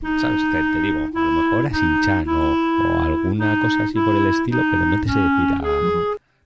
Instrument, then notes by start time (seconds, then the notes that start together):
clarinet
0.02 D#4
1.12 E4
1.70 D#4
2.24 E4
3.36 D#4
3.92 E4
4.48 D#4
5.05 C#4
5.61 G#4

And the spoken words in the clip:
¿sabes? Te, digo, a lo mejor a Sinchan o, o alguna cosa así por el estilo, pero no te sé decir a,